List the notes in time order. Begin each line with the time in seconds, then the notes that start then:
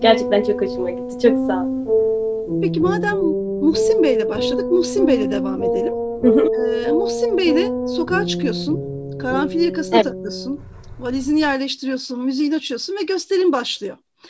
0.00 B3
1.24 C4
1.86 A3
2.47 E3
2.82 F3
3.10 G3
3.72 A3
4.35 B3
4.96 C4
5.59 A#3
6.21 A3
6.82 A#3
7.45 B3
8.09 F3
8.67 C#3
9.30 F#3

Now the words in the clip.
Gerçekten çok hoşuma gitti. Çok sağ ol. Peki madem Muhsin Bey'le başladık, Muhsin Bey'le devam edelim. Hı hı. Muhsin Bey'le sokağa çıkıyorsun, karanfil yakasına Evet. takıyorsun, valizini yerleştiriyorsun, müziğini açıyorsun ve gösterim başlıyor.